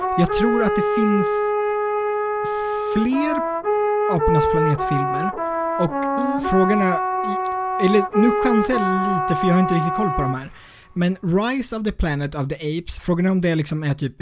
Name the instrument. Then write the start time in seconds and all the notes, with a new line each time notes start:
trombone
0.00 F#4
0.28 G#4
3.11 E4
3.64 G#4
4.18 A4
4.77 F#4
5.37 E4
5.89 C#4
6.43 F#4
8.13 G#4
8.71 F#4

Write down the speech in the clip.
jag tror att det finns fler Apornas planetfilmer och Mm. frågan är, eller nu chansar jag lite för jag har inte riktigt koll på de här. Men Rise of the Planet of the Apes, frågan är om det liksom är typ